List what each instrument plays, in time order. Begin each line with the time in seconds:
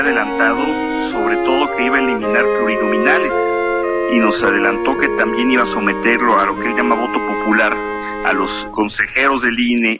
0.00 tuba A#3, viola C#4, saxophone A#4, trumpet F#5
0.55 tuba C4, viola D#4
1.10 tuba C#4, viola F4, saxophone G#4, trumpet F5
1.65 viola G4, saxophone A#4
2.20 tuba G#3, viola G#4, saxophone C5, trumpet D#5
2.72 viola F#4
3.28 tuba A3, viola F4, trumpet F5
3.83 trumpet D#5
4.38 tuba A#3, saxophone A#4, trumpet C#5
4.95 tuba G#3
5.47 tuba G3, viola D#4
6.55 tuba G#3, saxophone G#4, trumpet C5